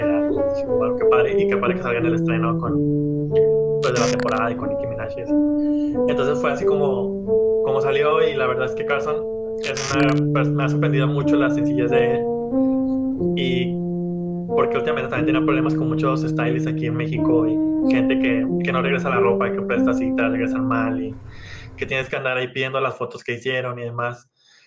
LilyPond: \new Staff \with { instrumentName = "tuba" } { \time 4/4 \tempo 4 = 91 d'8 cis'8 b8 a8 g8 fis8 e4 | d4 a4 b4 cis'4 | d'4 b4 g4 a4~ | a2. d4~ |
d4 d'4 ais4 c'4 | f2 ais4 dis4~ | dis2 dis'4 c'4 | f4 g4 c'2 | }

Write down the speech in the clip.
era, y ya dije, bueno, qué padre, y qué padre que salga en el estreno con, pues de la temporada y con Nicki Minaj y eso. Entonces fue así como, como salió y la verdad es que Carson es una, me ha sorprendido mucho la sencillez de él y porque últimamente también tiene problemas con muchos stylists aquí en México y gente que, que no regresa la ropa y que presta citas, regresan mal y que tienes que andar ahí pidiendo las fotos que hicieron y demás.